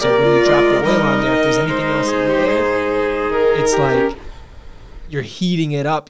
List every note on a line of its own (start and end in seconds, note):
0.00 0.42 A#3
0.00 0.21 G4
0.00 2.06 A#4
0.00 0.82 D5
0.23 0.81 F4
0.45 0.84 G#3
0.81 1.25 G3
0.81 3.89 D#4
0.81 1.67 D#5
1.25 1.66 D#3
1.66 2.46 G#3
1.66 3.32 C5
2.07 2.27 G#4
2.28 2.47 G4
2.46 3.28 G#2
2.46 3.70 G#4
3.29 4.11 D#3
3.29 4.14 A#4
3.72 4.13 G4
3.91 4.12 C#4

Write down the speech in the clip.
So when you drop the oil on there, if there's anything else in there, it's like you're heating it up.